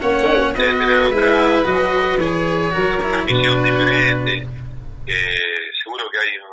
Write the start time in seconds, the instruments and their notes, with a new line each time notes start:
0.00 tuba A#3, cello C#4, violin C#5, oboe F#5
0.54 tuba B3, cello F#4, violin B4, oboe D#5
1.09 tuba G#3, cello E4, oboe E5
1.63 tuba F#3, cello F#4, oboe D#5
2.17 tuba E3, cello G#4, oboe C#5
2.71 tuba F#3, cello F#4, violin A#4
3.02 cello E4
3.27 tuba B2, cello D4, violin F#4, oboe B4